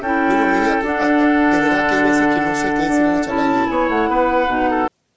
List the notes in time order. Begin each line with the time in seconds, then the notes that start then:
0.00 C#4 E4 A4 G5
0.82 D4 F#5
1.65 D3
2.87 D4
3.26 C#4 E4 A5
3.68 B3 C#5 G#5
3.88 A3 F#5
4.08 B3 B4
4.47 B2 D#4
4.70 A4